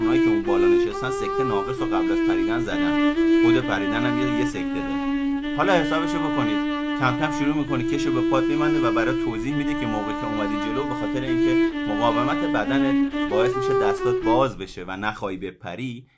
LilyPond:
\new Staff \with { instrumentName = "viola" } { \time 4/4 \tempo 4 = 133 e'4 f'4 g'2 | e'2 d'4 e'4 | d'2 cis'2 | d'1~ |
d'4 e'2.~ | e'4 d'2.~ | d'4 e'4 d'2 | cis'4 d'8 fis'8 g'4 fis'8 e'8 | }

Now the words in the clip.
اونایی که اون بالا نشستن سکته ناقص و قبل از پریدن زدن. خود پریدن هم یه سکته داره. حالا حسابشو بکنید. کم کم شروع می‌کنه کشو به پات میمنده و برای توضیح میده که موقع که اومدی جلو به خاطر اینکه مقاومت بدنت باعث میشه دستات باز بشه و نخواهی بپری